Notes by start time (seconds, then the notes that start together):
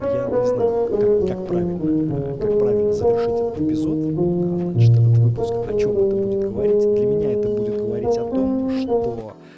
0.00 C#4
0.31 B3
0.59 A#3
0.91 G#3
1.20 F#3
1.49 F3
1.78 D#3
2.09 C#3
2.40 G#3
3.00 A#3
3.56 D#3
4.16 F3
4.74 A#2
5.37 A#3
5.67 G#3
5.93 G3
6.56 G#3
8.03 A#3
8.31 C4
8.88 A#3